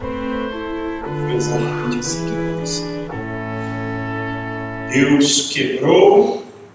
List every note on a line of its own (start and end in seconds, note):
0.00 1.03 A3
0.00 0.51 C4
0.00 0.51 B4
0.00 1.05 C5
0.51 1.04 E4
0.51 2.06 A4
1.04 2.06 D3
1.04 2.05 F4
1.04 3.10 B4
2.05 3.09 E3
2.05 2.57 E4
2.05 3.11 G#4
2.59 3.10 D4
3.10 5.15 A2
3.10 5.15 C#4
3.10 5.15 E4
3.10 5.15 A4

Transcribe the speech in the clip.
Exatamente assim que aconteceu. Deus quebrou